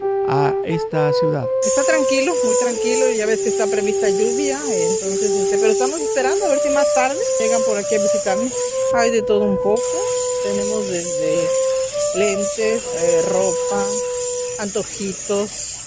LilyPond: \new Staff \with { instrumentName = "horn" } { \time 4/4 \tempo 4 = 131 g'4. a'8 b'4 c''4~ | c''4 b'4 a'4 g'4~ | g'2 a'4 g'4~ | g'4 a'8 g'8 d''4. c''8~ |
c''4 d''4 c''8 b'8 c''4 | b'1 | c''2 d''8 e''8 d''8 c''8 | b'1 | }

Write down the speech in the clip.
a esta ciudad. Está tranquilo, muy tranquilo, ya ves que está prevista lluvia, entonces, este, pero estamos esperando a ver si más tarde llegan por aquí a visitarnos. Hay de todo un poco, tenemos desde lentes, eh, ropa, antojitos,